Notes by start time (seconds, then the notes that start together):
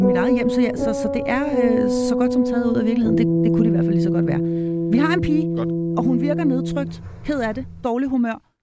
0.00 B3
0.78 C#4
1.51 B3
3.04 E3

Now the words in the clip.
mit eget hjem, så, ja, så, så det er øh, så godt som taget ud af virkeligheden. Det, det kunne det i hvert fald lige så godt være. Vi har en pige, Godt. og hun virker nedtrykt, ked af det, dårlig humør.